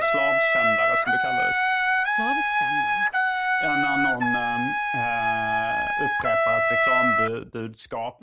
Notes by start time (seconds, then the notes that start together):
0.00 E5
1.05 F#5
2.05 G#5
3.13 F#5
4.19 G#5
6.24 E5